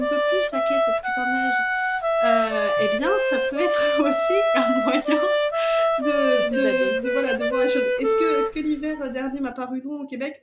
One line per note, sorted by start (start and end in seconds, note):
0.00 0.50 D5
0.51 1.01 E5
1.02 2.01 F#5
2.01 2.50 E5
2.50 3.00 D5
3.02 3.52 C5
3.54 4.02 D5
4.02 5.02 E5
5.04 5.50 D5
5.50 6.00 E5
6.00 6.50 D5
6.51 7.01 C5
7.03 7.24 B4
7.24 7.37 C5
7.39 7.51 D5
7.51 8.01 B4
8.01 8.51 A4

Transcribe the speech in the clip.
ne peux plus saquer cette putain de neige, euh, eh bien, ça peut être aussi un moyen de, de, de, voilà, de voir les choses. Est-ce que, est-ce que l'hiver dernier m'a paru long au Québec?